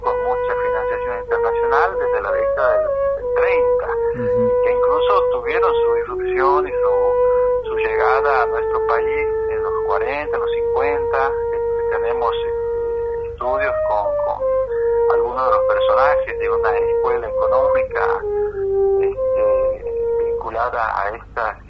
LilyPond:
\new Staff \with { instrumentName = "horn" } { \time 4/4 \tempo 4 = 94 b'2 ais'4 b'8 cis''8 | dis''8 cis''8 b'4 ais'8 b'4.~ | b'8 ais'4 fis'4 b'4. | a'1 |
ais'1~ | ais'4 dis''4 d''8 c''8 ais'4 | c''4. ais'4. c''4 | ais'8 gis'8 g'4 c''4 ais'4 | }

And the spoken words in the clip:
con mucha financiación internacional desde la década del, 30 y que incluso tuvieron su irrupción y su, su llegada a nuestro país en los 40, en los 50. Este, tenemos este, estudios con, con algunos de los personajes de una escuela económica este, vinculada a estas